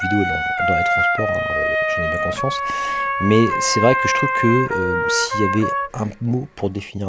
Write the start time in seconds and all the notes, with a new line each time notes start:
0.00 F#5
0.58 F5
1.17 D#5
2.36 C#5
3.50 C5
4.70 A#4
5.29 C5
5.60 C#5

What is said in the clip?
vidéos dans, les transports. Hein, j'en ai bien conscience. Mais c'est vrai que je trouve que s'il y avait un mot pour définir